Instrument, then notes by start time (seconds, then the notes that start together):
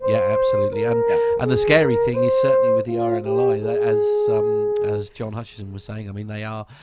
horn
0.00 C5
0.72 A#4
1.42 G#4
1.80 A#4
2.13 C5
2.87 F4
3.24 G4
3.61 G#4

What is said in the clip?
Yeah, absolutely. And yeah. and the scary thing is certainly with the RNLI, that as um, as John Hutchison was saying, I mean they are